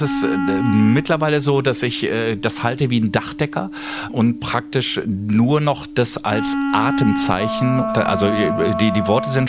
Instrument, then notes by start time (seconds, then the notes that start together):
clarinet
0.00 C#4
1.04 D4
6.30 C#4
7.36 A3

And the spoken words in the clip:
es äh, mittlerweile so, dass ich äh, das halte wie ein Dachdecker und praktisch nur noch das als Atemzeichen, also äh, die, die Worte sind